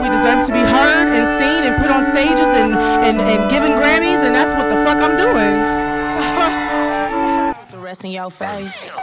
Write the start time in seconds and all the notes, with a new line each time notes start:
0.00 B3 D4 B4 G5
0.47 C#4 E4 A4 E5
0.91 D4 F#5
1.81 C#4
2.24 B3 B4 G5
2.69 A3 F#4 F#5
3.11 G3 B4 E5
3.55 A3 C#4 A4
4.02 D3 D4 F#5
6.66 D4
6.87 G5
7.08 C#4 E4 A5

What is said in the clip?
We deserve to be heard and seen and put on stages and, and, and given Grammys, and that's what the fuck I'm doing.